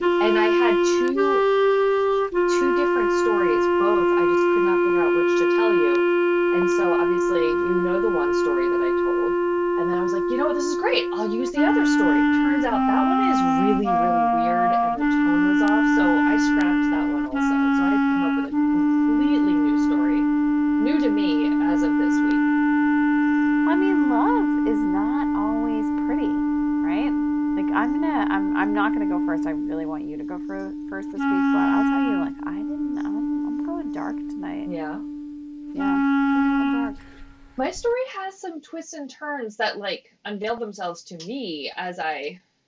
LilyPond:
\new Staff \with { instrumentName = "clarinet" } { \time 4/4 \tempo 4 = 52 f'4 g'4 f'2~ | f'1~ | f'2 d'4 c'4 | ais4 d'2 cis'4 |
d'1~ | d'1~ | d'2. cis'4 | d'2. cis'4 | }